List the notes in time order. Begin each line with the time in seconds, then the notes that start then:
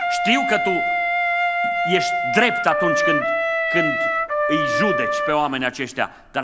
0.00 F5
2.69 D5
3.20 E5
4.28 D5